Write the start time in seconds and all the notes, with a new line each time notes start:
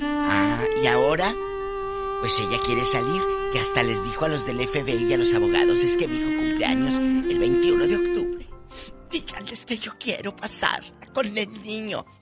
0.00 D4
0.58 A4
1.19 G4
4.90 F4
6.05 D#4
6.65 C4
7.23 F4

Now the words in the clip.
Ah, y ahora, pues ella quiere salir, que hasta les dijo a los del FBI y a los abogados, es que mi hijo cumpleaños el 21 de octubre. Díganles que yo quiero pasar con el niño.